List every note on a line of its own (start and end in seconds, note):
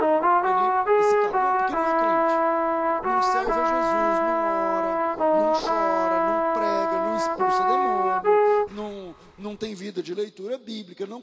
0.00 0.22 D#4
0.22 0.42 F4
0.42 0.86 F#4
0.86 1.29 G#4
1.32 1.72 F#4
1.72 3.03 E4
3.03 3.46 F#4
3.48 5.18 E4
5.18 5.61 D#4
5.65 7.39 E4
7.39 8.24 F#4
8.24 8.67 G#4